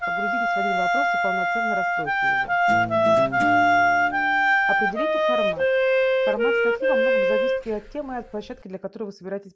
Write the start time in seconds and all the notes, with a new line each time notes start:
0.00 F5
2.05 G5
2.47 F5
2.88 E5
3.30 F5
4.11 G5
4.93 D#5
5.56 C5
6.36 A#4
6.80 C5